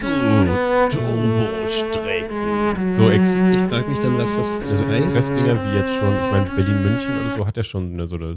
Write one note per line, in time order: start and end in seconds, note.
0.01 0.46 C#4
0.46 0.91 B3
0.91 2.29 A3
2.29 2.75 G#3
2.76 3.68 F#3
3.68 4.61 G#3
4.62 5.55 C#3
5.55 6.46 C4
6.46 7.38 C#4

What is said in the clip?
Uh, Turbostrecken. So ex Ich frage mich dann, was das also heißt. Expressdinger wie jetzt schon, ich meine, Berlin-München oder so hat ja schon eine, so eine